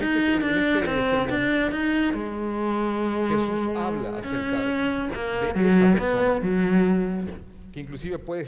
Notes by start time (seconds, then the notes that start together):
0.00 D#4
0.41 D4
0.85 C4
1.29 D4
1.71 D#4
2.13 G#3
4.23 C#4
5.14 A#3
5.54 F#3
5.98 B3
6.41 F#3